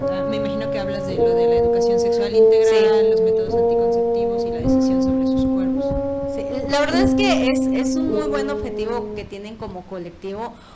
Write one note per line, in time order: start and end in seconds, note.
0.00 1.14 C#4
1.17 2.30 A#3
2.30 3.46 A3
3.47 4.63 A#3
4.63 5.75 C4
5.75 6.90 C#4
6.92 8.08 C4
8.10 9.23 G#3